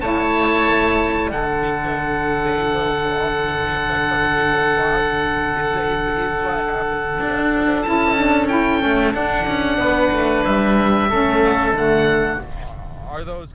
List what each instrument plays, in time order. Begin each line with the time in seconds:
0.00 cello A3, saxophone E4, oboe C#5 A5
1.31 cello D3, saxophone D4, oboe A4 F#5
7.20 cello D4
7.82 cello C#4, saxophone E4, oboe A5
8.17 saxophone D4
8.48 saxophone E4, oboe G5
8.79 cello A3, saxophone C#4
9.13 saxophone D4, cello D4, oboe F#5
9.47 cello C#4
9.78 cello B3, oboe B4
10.11 cello A3
10.44 cello G3, oboe E5
11.09 cello A3, saxophone C#4, oboe A4
11.72 cello D3, saxophone A3, oboe F#5